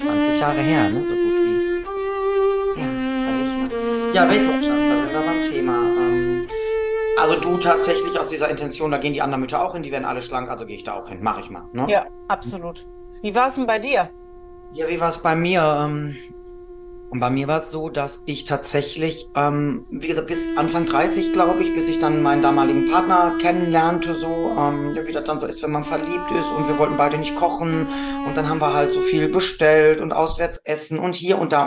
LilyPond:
\new Staff \with { instrumentName = "viola" } { \time 4/4 \tempo 4 = 65 d'8 dis'8 f'4 g'4 c'4 | ais8 c'8 d'8 dis'8 f'4 a'4 | g'4 f'2.~ | f'1~ |
f'1~ | f'2 e'2~ | e'1 | d'2 cis'4 fis'4 | }